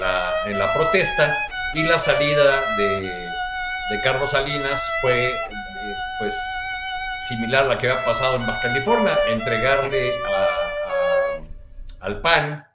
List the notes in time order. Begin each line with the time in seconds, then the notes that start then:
0.00 D#5
0.51 E5
0.98 G#5
1.50 F#5
1.75 E5
2.02 D5
2.50 E5
3.03 F#5
4.47 E5
5.50 F#5
7.87 E5
8.40 F#5
8.86 D5
9.38 E5
9.90 D5
10.89 C#5